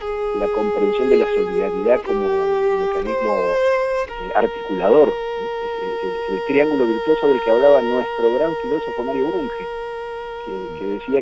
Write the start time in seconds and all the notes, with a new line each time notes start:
0.00 G#4
2.05 G4
3.05 C5
4.08 A#4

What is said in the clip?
la comprensión de la solidaridad como mecanismo eh, articulador, eh, eh, el triángulo virtuoso del que hablaba nuestro gran filósofo Mario Bunge, que, mm. decía